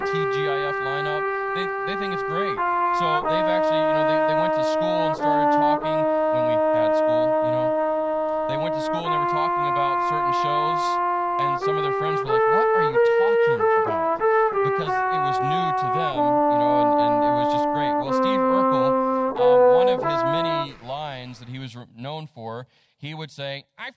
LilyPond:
\new Staff \with { instrumentName = "trombone" } { \time 4/4 \tempo 4 = 93 g'1 | f'4 dis'2. | d'4 dis'2.~ | dis'2 f'2~ |
f'2 g'4 a'4 | ais'4 a'8 e'8 a'8 g'8 fis'4~ | fis'4 d'2. | c'2 b4 e'4 | }